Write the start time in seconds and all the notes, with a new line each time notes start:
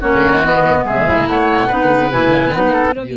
0.00 A#3 C#4 F#4 C#5
0.42 B3 D#5
0.84 G#3 G#4 E5
1.05 E4
1.26 A3 C#5 F#5
1.67 B3 D#4 B4
2.10 E3 E4 G#5
2.53 B3 D#4 F#5
2.72 A4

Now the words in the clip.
Qué Ya, gran ejemplo. Ya es grande, Arturo sí, ya es grande Arturo Dios.